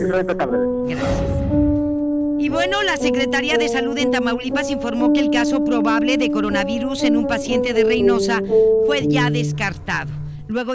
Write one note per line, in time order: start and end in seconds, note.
0.00 0.48 F#3
0.48 0.98 B3
0.98 1.48 C#4
1.48 2.48 D4
2.50 2.99 C#4
2.99 3.49 B3
3.49 3.99 A#3
3.99 4.49 B3
4.50 4.98 C#4
4.98 6.47 D4
6.50 6.99 C#4
6.99 7.21 D4
7.21 7.46 C#4
7.49 7.72 B3
7.72 7.97 A3
7.98 8.48 G3
8.49 8.99 A3
9.00 9.50 D3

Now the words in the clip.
Excelente tarde, Leti. Gracias. Y bueno, la Secretaría de Salud en Tamaulipas informó que el caso probable de coronavirus en un paciente de Reynosa fue ya descartado luego